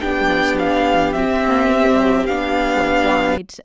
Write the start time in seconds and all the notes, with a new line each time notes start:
0.00 B3 D4 G4 G5
0.58 F5
1.12 C4 E5
2.26 B3 D4 F5